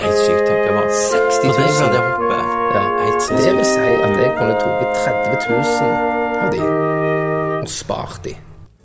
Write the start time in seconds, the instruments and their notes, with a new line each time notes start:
0.00 tuba G#3, trombone G#4, horn C5, trumpet D#5
1.08 tuba A3, trombone F4, trumpet F5
2.16 tuba A#3, horn A#4, trumpet C#5
2.76 horn G#4
3.27 tuba C4, trombone D#4, horn G4, trumpet D#5
3.86 tuba A#3
4.36 tuba G#3, horn C5, trumpet F5
5.45 tuba A#3, trombone D4, horn A#4
6.54 tuba D#3, trombone G4, trumpet D#5